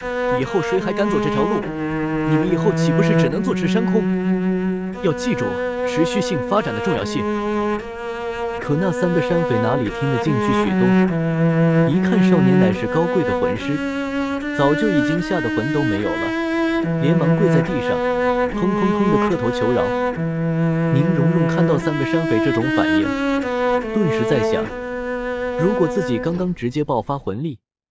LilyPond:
\new Staff \with { instrumentName = "cello" } { \time 4/4 \tempo 4 = 73 b8 ais8 gis4 dis4 e4 | fis2 b2 | ais8 gis4 ais4 b4. | ais8 gis8 fis8 e4 fis4 b8~ |
b8 cis'4 d'4 dis'4 e'8~ | e'8 e4 b4 gis4 b8~ | b8 e2 e'4 dis'8 | cis'8 b8 a4 b2 | }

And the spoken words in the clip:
以后谁还敢走这条路？你们以后岂不是只能坐吃山空？要记住持续性发展的重要性。”可那三个山匪哪里听得进去许多？一看少年乃是高贵的魂师，早就已经吓得魂都没有了，连忙跪在地上，砰砰砰的磕头求饶。宁荣荣看到三个山匪这种反应，顿时在想：如果自己刚刚直接爆发魂力，